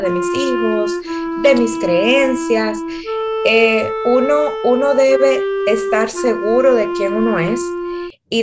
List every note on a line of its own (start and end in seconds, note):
0.00 1.02 F4
1.04 3.04 E4
3.04 5.07 A4
5.08 6.09 G4
6.13 8.10 F4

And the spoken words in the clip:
de mis hijos, de mis creencias. Eh, uno, uno debe estar seguro de quién uno es y